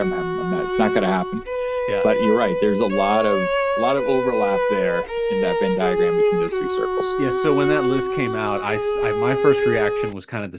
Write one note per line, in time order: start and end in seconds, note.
0.00 1.45 F#4
1.45 2.89 B4
2.89 3.97 C#5
3.97 5.05 B4
5.08 5.80 A#4
5.80 6.51 G#4
6.51 8.66 F#4
8.66 10.10 G#4